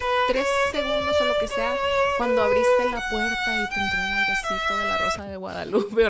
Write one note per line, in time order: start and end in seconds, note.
0.00 0.33 B4
0.35 0.72 C#5
0.73 1.47 D5
1.50 2.21 C#5
2.21 2.95 B4
2.96 3.70 F#5
3.70 4.43 G5
4.43 5.17 E5